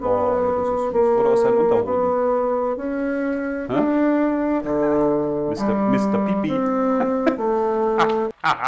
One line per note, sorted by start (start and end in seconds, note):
0.00 0.92 B3
0.92 1.84 A#3
1.84 2.76 B3
2.76 3.68 C#4
3.72 4.63 D4
4.63 5.56 D3
5.57 6.47 G3
6.47 7.37 C4
7.37 8.29 A3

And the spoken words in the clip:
Oh, ja, das ist süß. Oder aus seinen Unterhosen. Hä? Mr. Mr. Pipi.